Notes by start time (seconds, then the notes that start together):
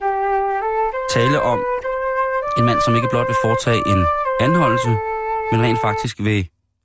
0.01 G4
0.61 A4
0.92 C5
1.50 B4
1.83 C5
2.42 D5
3.01 C5
3.65 D5
4.24 C5
4.83 A4